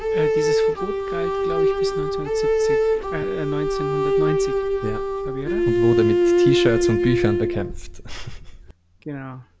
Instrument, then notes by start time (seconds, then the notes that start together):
viola
0.00 A4
0.75 G4
2.25 A4
3.02 G4
5.45 F4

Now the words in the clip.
Äh, dieses Verbot galt, glaube ich, bis 1970, äh, 1990. Ja. Und wurde mit T-Shirts und Büchern bekämpft. Genau.